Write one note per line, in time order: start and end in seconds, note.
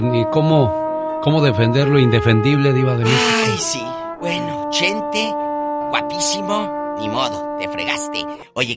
0.00 1.79 D#4
1.79 2.99 G#4
3.01 3.59 A4
3.59 4.19 E4
4.19 8.39 D4